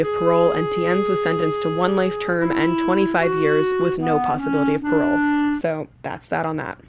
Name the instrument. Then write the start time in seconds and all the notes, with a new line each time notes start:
clarinet
0.00 G#4
2.38 E4
3.18 F#4
3.98 B3
4.37 C#4
4.81 D4